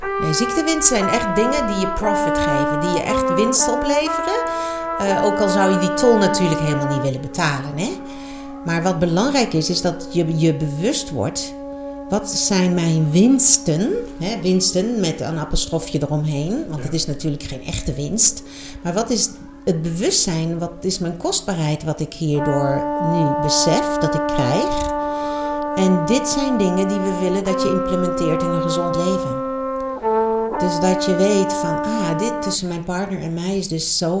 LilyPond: \new Staff \with { instrumentName = "trombone" } { \time 4/4 \tempo 4 = 59 g'4 e'4 d'4 c'8 d'8 | e'4 d'2 cis'4~ | cis'1~ | cis'1~ |
cis'1~ | cis'2 d'2~ | d'2. c'4~ | c'4. a8 d'2 | }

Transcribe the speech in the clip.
Nee, ziektewinst zijn echt dingen die je profit geven, die je echt winst opleveren. Uh, ook al zou je die tol natuurlijk helemaal niet willen betalen. Hè? Maar wat belangrijk is, is dat je je bewust wordt wat zijn mijn winsten? Hè, winsten met een apostrofje eromheen, want het is natuurlijk geen echte winst. Maar wat is het bewustzijn, wat is mijn kostbaarheid wat ik hierdoor nu besef dat ik krijg? En dit zijn dingen die we willen dat je implementeert in een gezond leven. Dus dat je weet van, ah, dit tussen mijn partner en mij is dus zo